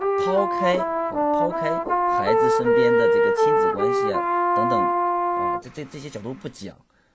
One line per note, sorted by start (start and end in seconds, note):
0.00 0.36 G4
0.36 0.74 F4
0.76 1.13 E4
1.13 1.49 D4
1.49 1.86 E4
1.88 2.25 F4
2.25 2.63 A4
2.64 3.36 A#4
3.36 3.74 A4
3.78 4.13 G4
4.13 5.63 F4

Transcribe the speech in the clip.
抛开啊抛开孩子身边的这个亲子关系啊等等啊，这这这些角度不讲。